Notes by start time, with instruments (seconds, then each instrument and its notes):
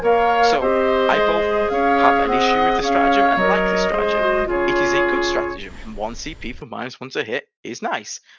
0.00 bassoon A#3, clarinet A#4, oboe C#5, flute F5
0.60 bassoon C4, clarinet G4, oboe C5, flute D#5
1.11 bassoon G#3, clarinet G#4
1.69 bassoon C#4, oboe C#5, flute F5
2.25 bassoon C4, oboe D#5, flute F#5
2.81 bassoon C#4, oboe C#5, flute F5
3.36 bassoon F#3, clarinet A#4, flute D#5
3.91 bassoon G#3, clarinet G#4, oboe C5
4.19 clarinet F#4
4.45 bassoon C#3, clarinet F4, oboe G#4, flute C#5